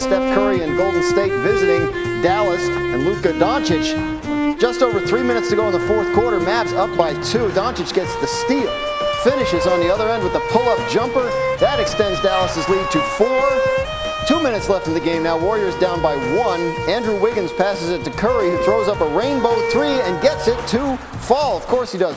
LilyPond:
\new Staff \with { instrumentName = "violin" } { \time 4/4 \tempo 4 = 92 c'4 f'4 g'4 f'4~ | f'4 dis'4. d'8 f'4~ | f'1~ | f'16 ais'4 d''4 c''4 ais'8.~ |
ais'4~ ais'16 c''8 d''8 dis''4 cis''8.~ | cis''16 c''4 dis''4 ais'4.~ ais'16~ | ais'1 | c''4 ais'2. | }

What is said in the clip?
Steph Curry and Golden State visiting Dallas, and Luka Doncic. Just over three minutes to go in the fourth quarter. Mavs up by two. Doncic gets the steal. Finishes on the other end with the pull up jumper. That extends Dallas's lead to four. Two minutes left in the game now. Warriors down by one. Andrew Wiggins passes it to Curry, who throws up a rainbow three and gets it to fall. Of course he does.